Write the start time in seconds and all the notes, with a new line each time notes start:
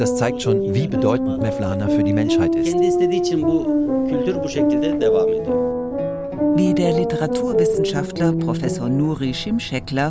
0.00 B3
0.44 G3
0.92 C4
1.38 C#4
1.84 D4
2.26 E4
2.71 F4
3.42 E4
3.64 D4
3.88 C4
4.10 B3
4.32 C#4
4.57 D4
4.99 A3
5.46 B3
5.91 C#4
6.37 D4
6.83 A#3
7.27 B3
7.51 A3
7.73 G3
7.94 F#3
8.16 E3
8.62 F#3